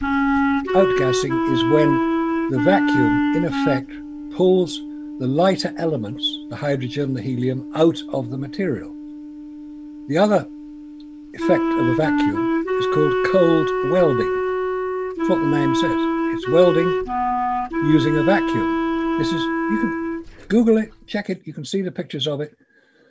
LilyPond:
\new Staff \with { instrumentName = "clarinet" } { \time 4/4 \tempo 4 = 95 cis'4 fis'4 e'2 | d'4. cis'8 d'2~ | d'1~ | d'1~ |
d'2 e'4 d'8 e'8 | fis'1 | e'2 fis'4 b4 | e'1 | }